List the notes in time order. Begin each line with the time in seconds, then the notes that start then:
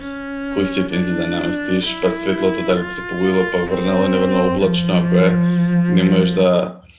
0.00 C#4
0.90 D4
1.85 E4
2.76 F4
3.69 C4
4.61 F3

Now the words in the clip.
Кои се тензи да наместиш, па светлото дали ти се погодило, па врнало, не врнало облачно, ако е, не можеш да